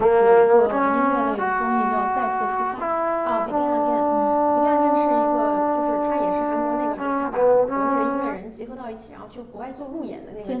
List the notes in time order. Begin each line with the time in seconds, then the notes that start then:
0.00 A#3
0.70 C#4
1.38 F#4
2.80 E4
3.49 D4
6.97 C#4
7.34 B3
7.67 C#4